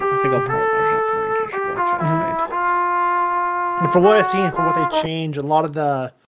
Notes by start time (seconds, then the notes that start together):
0.00 G4
0.48 A4
1.52 G4
1.76 F4
1.99 E4
2.50 F4
4.02 F#4
4.55 F4
4.91 D#4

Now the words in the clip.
I think I'll probably watch that tonight. I should watch that Mhm. tonight. And from what I've seen, from what they changed, a lot of the